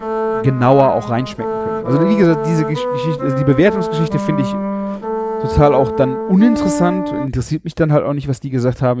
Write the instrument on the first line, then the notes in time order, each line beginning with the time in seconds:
bassoon
0.00 A3
0.44 G#3
1.37 A3
1.82 E3
2.27 A3
2.73 B3
3.17 C4
3.64 A3
4.08 G3
5.00 A3
6.37 D4